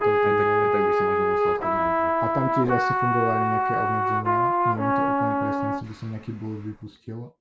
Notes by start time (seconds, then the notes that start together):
0.00 G#4
1.61 E4
2.69 F#4
4.25 F4
4.77 C#4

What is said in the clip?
študentov. Takže... Aj, tak, aj tak by si možno musel stať na intrak. A tam tiež asi fungovali nejaké obmedzenia, neviem to úplne presne, asi by som nejaký blúd vypustil,